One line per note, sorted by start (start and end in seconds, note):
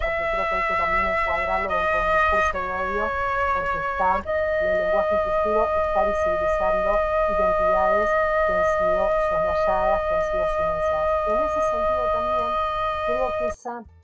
0.00 1.68 E5
1.68 2.52 D#5
2.53 4.22 C#5
4.24 13.54 D#5